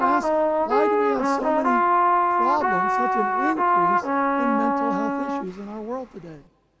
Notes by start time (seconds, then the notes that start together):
0.00 F4
0.22 D#4
0.70 G#4
1.18 C#4
1.43 D#4
1.64 F4
2.61 F#4
3.56 F4
4.03 C#4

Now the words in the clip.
ask why do we have so many problems, such an increase in mental health issues in our world today?